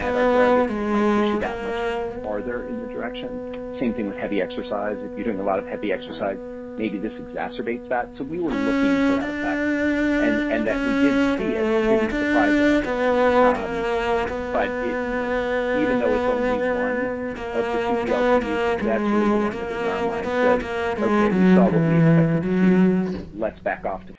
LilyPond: \new Staff \with { instrumentName = "cello" } { \time 4/4 \tempo 4 = 83 b4 gis4 ais4 b4~ | b1~ | b2.~ b8. cis'16~ | cis'8. d'2 cis'4 a16~ |
a8. d'4 b4 ais4 b16~ | b1 | ais4 b8 ais8 gis4 ais4 | b8 ais8 gis8 fis8 e4 fis4 | }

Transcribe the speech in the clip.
add our drug, it might push you that much farther in the direction. Same thing with heavy exercise. If you're doing a lot of heavy mm-hmm. exercise, maybe this exacerbates that. So we were looking for that effect. And and that we did see it didn't surprise us. Um, but even though it's only one of the two DLTs, that's really the one that in our mind says, "Okay, we saw what we expected to see. Let's back off to